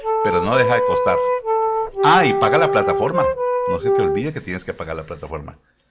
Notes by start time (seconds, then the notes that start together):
0.00 A4
0.50 B4
1.41 A4
1.92 G4
3.10 C5
3.34 B4
3.79 G4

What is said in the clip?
pero no deja de costar. Ah, y paga la plataforma. No se te olvide que tienes que pagar la plataforma.